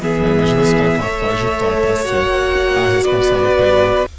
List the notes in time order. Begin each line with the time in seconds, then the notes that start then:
0.00 E3 B3 G#4 E5
1.00 A3 A4 C#5
2.04 A#3 F#4 F#5
3.03 B3 B4 D5